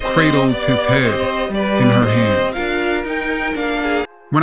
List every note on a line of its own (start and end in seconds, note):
0.00 0.51 C4
0.00 2.54 G4
0.00 0.48 C5
0.00 0.49 D#5
0.49 1.02 B3
0.49 1.00 D5
0.49 0.99 D5
0.99 1.49 C4
0.99 1.50 C5
0.99 1.53 D#5
1.49 2.00 G3
1.49 2.04 D5
1.55 2.01 B4
2.01 2.56 C4
2.01 2.51 C5
2.01 2.52 D#5
2.52 3.04 D4
2.52 3.05 F4
2.52 3.80 A#4
2.52 3.03 F5
3.04 3.54 D#4
3.04 3.55 G5
3.54 4.05 A#3
3.54 4.05 D4
3.54 4.05 F5
3.82 4.05 G#4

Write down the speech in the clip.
cradles his head in her hands. When